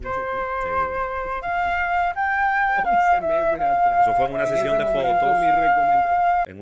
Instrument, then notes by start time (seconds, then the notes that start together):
flute
0.04 C5
1.42 F5
2.15 G5
2.84 F5
3.20 E5
3.57 F5
4.31 E5
5.03 F5